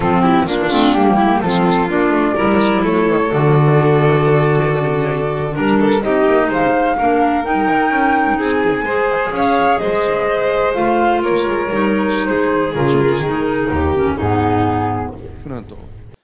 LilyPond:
<<
  \new Staff \with { instrumentName = "flute" } { \time 4/4 \tempo 4 = 127 a'8 g'8 f'4 g'4 a'4 | d''2 cis''4 d''4~ | d''2.~ d''8. ais'16~ | ais'8. dis''4 f''2 g''16~ |
g''4.~ g''16 gis''2 f''16~ | f''8. dis''2 f''4 cis''16~ | cis''2 c''4 ais'4~ | ais'2 gis'2 | }
  \new Staff \with { instrumentName = "violin" } { \time 4/4 f'8 e'8 d'4. e'8 f'4~ | f'4 ais'4 a'2~ | a'2.~ a'8. ais'16~ | ais'16 a'8 g'4 c''4 ais'4~ ais'16~ |
ais'4.~ ais'16 gis'4 c''4 cis''16~ | cis''8. c''2. ais'16~ | ais'2 gis'2~ | gis'4 g'4 dis'2 | }
  \new Staff \with { instrumentName = "clarinet" } { \time 4/4 c'4 d'8 c'8 ais4 c'4 | d'4 e'2 fis'4~ | fis'2.~ fis'8. d'16~ | d'8. dis'2 d'4 dis'16~ |
dis'2~ dis'8. gis'4~ gis'16~ | gis'2~ gis'8. f'4~ f'16~ | f'8. dis'2~ dis'16 f'4 | dis'4. cis'8 b2 | }
  \new Staff \with { instrumentName = "double bass" } { \time 4/4 f4 ais8 a8 g4 f4 | ais8 a8 g4 a4 d4~ | d2.~ d8. g16~ | g8. c'8 ais8 gis4 ais4 dis'16~ |
dis'8. cis'4 c'4 gis4 cis'16~ | cis'8. gis2 a4 ais16~ | ais16 gis8 g4~ g16 gis4 cis4 | dis4 dis,4 gis,2 | }
>>